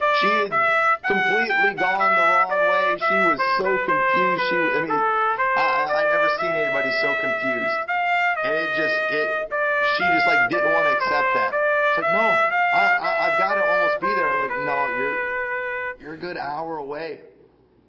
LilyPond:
\new Staff \with { instrumentName = "trumpet" } { \time 4/4 \tempo 4 = 120 d''4 e''4 fis''4 g''8 fis''8 | e''4 d''4 e''8. c''8 b'8 c''16~ | c''8. b'4 a'4 c''4 d''16~ | d''8. e''2. f''16~ |
f''8. dis''2~ dis''16 d''4 | f''4 d''4 c''4 d''4 | e''4 f''4 e''4 d''4 | c''4 b'2. | }